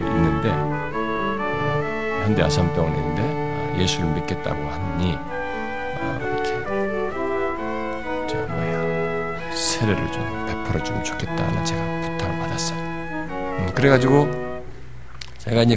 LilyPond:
<<
  \new Staff \with { instrumentName = "trumpet" } { \time 4/4 \tempo 4 = 131 a'4. b'8 cis''4 d''4 | e''4 fis''2.~ | fis''2.~ fis''8 g''8~ | g''4. fis''4 d''4 e''8~ |
e''8 fis''2 e''4.~ | e''8 gis''2 fis''4.~ | fis''8 gis''2.~ gis''8~ | gis''4 fis''8 e''8 dis''2 | }
  \new Staff \with { instrumentName = "viola" } { \time 4/4 e'4 fis'8 gis'8 a'2~ | a'1~ | a'2.~ a'8 b'8~ | b'4. a'4 b'8 a'8 g'8~ |
g'8 c''4 b'8 a'8 gis'4.~ | gis'8 b'4 cis''2 b'8~ | b'1~ | b'4 ais'4 fis'2 | }
  \new Staff \with { instrumentName = "saxophone" } { \time 4/4 cis'4 d'4 e'4 d'4~ | d'8 cis'8 d'2.~ | d'1~ | d'4 e'8 fis'4 g'8 fis'8 e'8~ |
e'4. dis'4 b4.~ | b8 e'2. dis'8~ | dis'8 e'2.~ e'8~ | e'8 dis'8 cis'4 b2 | }
  \new Staff \with { instrumentName = "double bass" } { \time 4/4 a4 d4 a8 g8 fis8 d8 | a4 d2.~ | d4. d'4 cis'4 b8 | a8 b8 cis'8 d'4 g4 c'8 |
b8 a4 b4 e4.~ | e8 e'8 dis'8 cis'8 b8 a4 b8~ | b8 e2.~ e8~ | e4 fis4 b,2 | }
>>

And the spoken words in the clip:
있는데 어, 현대 아산병원에 있는데 아, 예수를 믿겠다고 하니 이렇게 저 뭐야 세례를 좀 베풀어 주면 좋겠다는 제가 부탁을 받았어요. 음, 그래가지고 제가 이제